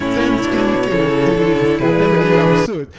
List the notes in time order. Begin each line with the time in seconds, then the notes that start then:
0.00 A2 C#4 E4 C#5
0.41 B2 D4
0.90 C#3 E4 A4
1.35 D3
1.78 E3 G#4 B4
2.22 D4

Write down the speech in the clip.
Sen skrik ut din ilska. Nej men det är ju absurt.